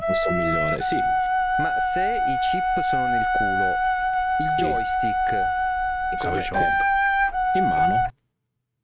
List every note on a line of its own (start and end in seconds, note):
0.00 0.77 E5
0.78 6.53 F#5
6.53 7.30 G5
7.31 8.08 F#5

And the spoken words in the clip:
posto migliore. Sì, Ma se i chip sono nel culo, il Sì. joystick... Come- dicendo. in mano.